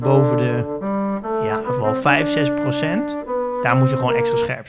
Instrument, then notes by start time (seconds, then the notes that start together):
bassoon
0.00 D3
0.80 G3
1.22 A3
1.64 B3
1.82 C4
2.03 D4
3.26 B3
3.66 C4
4.06 A#3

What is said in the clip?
boven de ja, wel 5, 6% daar moet je gewoon extra scherp